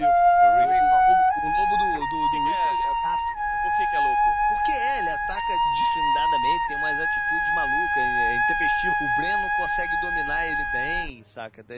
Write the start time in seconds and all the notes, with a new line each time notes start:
0.00 F5
0.65 F#5
1.30 G#5
1.99 A#5
3.33 G#5
5.34 A#5
6.68 G#5